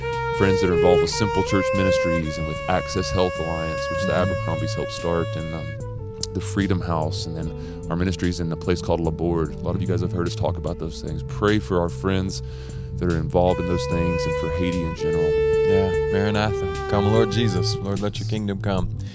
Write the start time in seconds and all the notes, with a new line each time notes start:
0.00 A#4
0.70 G#4
1.11 A#4
1.47 C5
2.24 C#5
5.79 B4
5.98 A4
13.47 B4
14.97 A4
16.45 G4